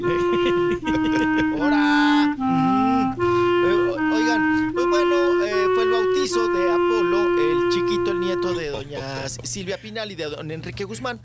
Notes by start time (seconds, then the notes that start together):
0.00 F4
0.82 D#4
1.57 D4
2.36 C4
3.17 F4
3.93 D#4
4.72 F4
5.48 F#4
6.29 F4